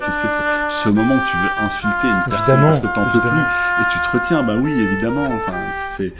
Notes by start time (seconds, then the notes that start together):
0.00 D4
0.95 G4
1.81 F4
2.29 E4
2.82 F4
4.62 A4
5.06 A#4
5.28 A4
5.51 G4